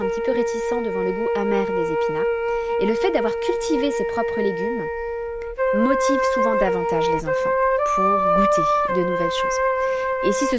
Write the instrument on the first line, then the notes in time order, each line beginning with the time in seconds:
flute
0.00 A#4
5.57 C5
6.65 A#4
7.26 C5
7.78 D5
8.88 C5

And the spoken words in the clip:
un petit peu réticents devant le goût amer des épinards. Et le fait d'avoir cultivé ses propres légumes motive souvent davantage les enfants pour goûter de nouvelles choses. Et si ce